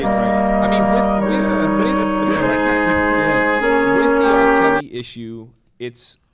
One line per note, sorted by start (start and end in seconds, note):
0.00 2.40 G3
0.00 1.20 A#3
0.00 2.40 A#4
0.00 1.21 D#5
1.21 3.59 D#4
1.21 2.41 C#5
2.40 3.60 G#3
2.40 4.20 G#4
2.40 3.60 C5
3.59 4.80 A#3
3.59 4.79 C#4
3.59 4.80 C#5
4.22 4.80 G4